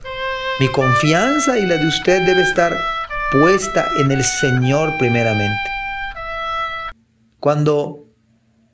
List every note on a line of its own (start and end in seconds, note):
0.04 0.79 C5
0.79 1.03 D5
1.03 1.54 E5
1.54 2.05 F#5
2.07 2.55 G5
2.55 3.07 E5
3.09 3.60 D5
3.61 4.09 E5
4.09 4.60 F#5
4.61 6.15 G5
6.15 6.92 E5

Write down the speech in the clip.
Mi confianza y la de usted debe estar puesta en el Señor primeramente. Cuando